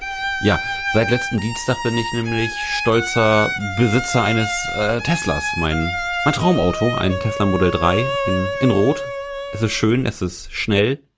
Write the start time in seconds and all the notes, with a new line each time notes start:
0.00 G5
1.37 A#5
2.25 G#5
2.91 F#5
3.60 F5
4.98 G#5
5.70 F5
6.39 D#5
7.08 C#5